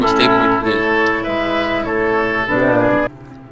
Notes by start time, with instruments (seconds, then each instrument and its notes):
0.00 bassoon A2, clarinet C#4, oboe E4, flute A4
0.60 bassoon A3, clarinet E4, oboe A4, flute C#5
1.23 bassoon G#3, oboe B4, flute E5
1.84 bassoon A3, oboe A4, flute C#5
2.47 bassoon B3, clarinet D4, flute D5
2.78 oboe G#4